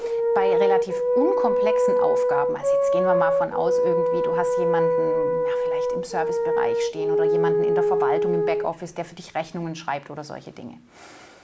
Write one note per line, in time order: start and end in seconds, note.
0.00 0.87 A#4
0.88 2.60 B4
2.60 3.47 C#5
3.51 6.10 B4
6.10 6.94 A#4
6.94 8.68 G#4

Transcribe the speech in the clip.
Bei relativ unkomplexen Aufgaben, also jetzt gehen wir mal von aus, irgendwie, du hast jemanden ja, vielleicht im Servicebereich stehen oder jemanden in der Verwaltung, im Backoffice, der für dich Rechnungen schreibt oder solche Dinge.